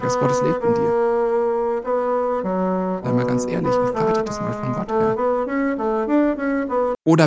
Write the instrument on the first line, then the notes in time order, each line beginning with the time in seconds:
bassoon
0.00 B3
0.60 A#3
1.83 B3
2.43 F#3
3.01 B2
3.62 B3
3.93 A3
4.24 G#3
4.87 A3
5.15 B3
5.45 C#4
5.77 A3
6.07 D4
6.36 C#4
6.68 B3